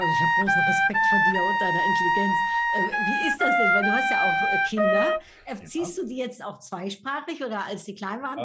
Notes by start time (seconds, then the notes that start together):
0.00 A#5
0.46 G5
0.93 A5
1.33 A#5
2.91 G#5
3.39 F5
3.82 G5
4.76 D#5